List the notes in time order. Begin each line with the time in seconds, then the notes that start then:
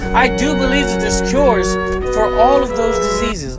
0.00 F#3 C#4 A#4 F#5
1.35 F#4 C#5
2.00 B3 B4 D#5
2.68 A#3 G#4 E5
3.02 G#3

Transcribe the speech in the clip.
I do believe that there's cures for all of those diseases.